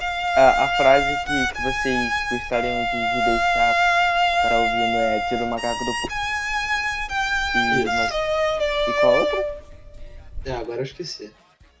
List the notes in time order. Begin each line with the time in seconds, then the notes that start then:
0.00 F5
1.26 F#5
1.54 G#5
2.51 F5
5.57 A#5
6.09 G#5
7.08 G5
7.86 F5
8.10 D#5
8.59 D5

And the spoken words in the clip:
a, a frase que, que vocês gostariam de, de deixar pra estar ouvindo é tira o macaco do. E, Isso. mas, e qual a outra? É, agora eu esqueci.